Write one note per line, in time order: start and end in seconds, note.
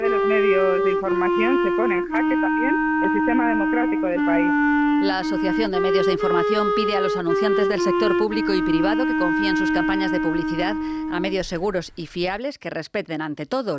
0.00 1.03 G4
1.04 2.07 F4
2.07 4.12 D#4
4.12 5.15 D4
5.16 5.68 D#4
5.71 6.17 G4
6.17 7.21 G#4
7.26 7.74 G4
7.74 8.26 F4
8.27 11.37 D#4